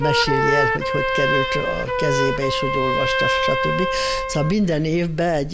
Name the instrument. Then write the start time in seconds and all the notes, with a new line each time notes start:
oboe
0.00 A#4
0.26 A4
0.80 C5
1.87 B4
2.40 C5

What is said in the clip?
mesélj el, hogy hogy került a kezébe, és hogy olvasta, stb. Szóval minden évben egy